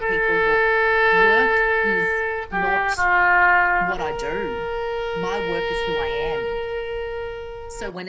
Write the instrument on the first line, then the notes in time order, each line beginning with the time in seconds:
oboe
0.00 A4
2.51 G4
2.96 F4
3.97 A#4